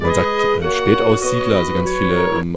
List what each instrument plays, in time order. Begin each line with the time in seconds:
0.00 tuba G#3, clarinet G#4, saxophone B4, oboe D#5
0.59 tuba A#3, clarinet F#4, saxophone C#5, oboe F#5
1.21 tuba B3, oboe D#5
1.53 saxophone B4
1.83 tuba F#3, oboe C#5
2.13 saxophone A#4
2.29 clarinet E4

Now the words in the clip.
man, sagt äh, Spätaussiedler, also ganz viele ähm,